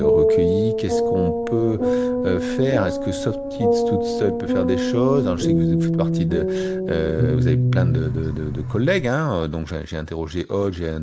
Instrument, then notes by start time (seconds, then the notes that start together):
tuba
0.00 A3
0.88 A#3
1.79 B3
2.71 C#4
3.59 A#3
4.47 B3
5.41 E3
6.28 F#3
7.18 B2